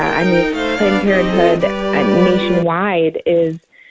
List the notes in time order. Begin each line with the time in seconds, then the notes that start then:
0.00 D#4 A#4 G5
0.52 A3 C5 F5
0.77 B3 D4 D5
1.05 C4 D#4 G4 D#5
1.31 F4 A4
1.59 G3 G4 B4 D5
2.39 F4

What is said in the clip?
I mean, Planned Parenthood uh, nationwide is